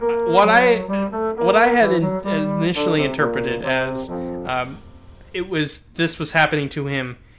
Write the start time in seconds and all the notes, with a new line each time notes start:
0.00 A#3
0.42 F#3
0.87 G3
1.11 A3
1.36 A#3
1.80 E3
2.01 F#3
2.23 G3
2.74 D3
2.96 C3
3.16 A#2
3.62 C3
4.06 F2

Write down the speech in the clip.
what I what I had in, initially interpreted as um, it was this was happening to him